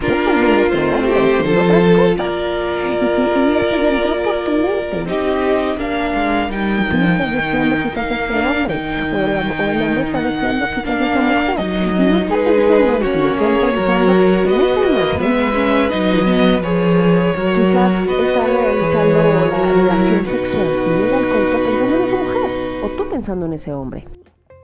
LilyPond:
<<
  \new Staff \with { instrumentName = "violin" } { \time 4/4 \tempo 4 = 83 ais'4 c''2 d''4~ | d''2. dis''4 | f''4 g''2 f''4 | g''2 fis''4 f''4 |
dis''4 b'4 cis''2 | dis''4 e''4 dis''4 cis''4~ | cis''4 dis''8 cis''2~ cis''8 | b'1 | }
  \new Staff \with { instrumentName = "violin" } { \time 4/4 f'4. g'8 a'4 ais'4~ | ais'2. g'4 | ais'1~ | ais'1~ |
ais'4 gis'4 fis'8 gis'8 ais'4 | b'1 | ais'4 b'2 ais'4 | fis'1 | }
  \new Staff \with { instrumentName = "viola" } { \time 4/4 d'4 c'4 f'2~ | f'2. dis'4 | d'4 dis'2~ dis'8 d'8 | dis'2. d'4 |
dis'2 cis'4 fis'4~ | fis'4 b8 cis'8 dis'8 b8 gis'4 | fis'2 gis'4 fis'8 e'8 | dis'1 | }
  \new Staff \with { instrumentName = "cello" } { \time 4/4 ais4 a4 f4 ais4~ | ais2. c'4 | ais8 gis8 g8 f8 dis4 ais4 | dis2. ais4 |
fis4 gis4 ais4 fis4 | b8 ais8 gis4 fis4 f4 | fis4 b4 e4 fis4 | b,1 | }
>>